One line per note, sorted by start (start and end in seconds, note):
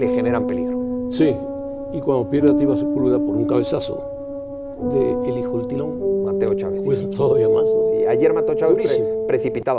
0.00 1.18 B3
1.18 2.38 C#4
2.39 3.57 D4
3.57 4.77 C#4
4.80 5.99 B3
5.99 7.19 G3
7.22 9.62 A3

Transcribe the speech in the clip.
le generan peligro. Sí, y cuando pierde a Tiva Sepúlveda por un cabezazo de el hijo del tilón, Mateo Chávez. sí. pues todavía más, ¿no? Sí, ayer Mateo Chávez pre- precipitado.